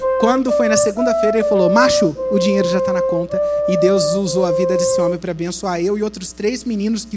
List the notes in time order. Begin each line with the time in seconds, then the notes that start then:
0.00 C5
0.47 D5
0.96 E5
1.40 D5
2.15 C5
3.29 D5
4.24 C5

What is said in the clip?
Quando foi na segunda-feira, ele falou: macho, o dinheiro já está na conta. E Deus usou a vida desse homem para abençoar eu e outros três meninos que